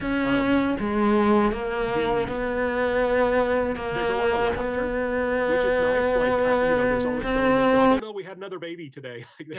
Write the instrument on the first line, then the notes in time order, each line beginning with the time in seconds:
cello
0.00 C#4
0.79 G#3
1.52 A#3
2.28 B3
3.76 A#3
4.55 B3
7.23 C4